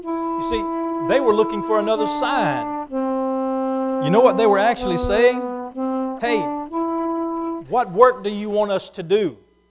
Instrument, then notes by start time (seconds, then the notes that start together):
saxophone
0.00 E4
1.91 D4
2.87 C4
4.76 B3
5.72 C4
6.23 D4
6.68 E4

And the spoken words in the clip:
You see, they were looking for another sign. You know what they were actually saying? Hey, what work do you want us to do